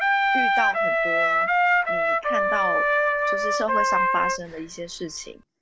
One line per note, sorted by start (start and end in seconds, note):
0.00 0.73 G5
0.74 1.47 E5
1.47 1.83 F5
1.85 2.22 E5
2.24 3.67 D5
3.67 4.40 C5